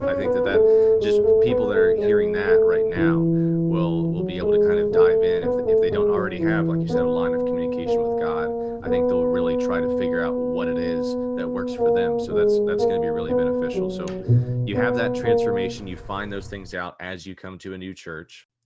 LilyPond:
\new Staff \with { instrumentName = "tuba" } { \time 4/4 \tempo 4 = 122 cis'8 b8 a4 gis8 a8 b8 a8 | gis4 a4 e2~ | e8 fis8 gis4 a4 b8 a8 | gis8 fis8 e4 b2 |
ais2 b2~ | b1 | ais4 gis4 ais4 b4 | fis4 b,4 b4 ais4 | }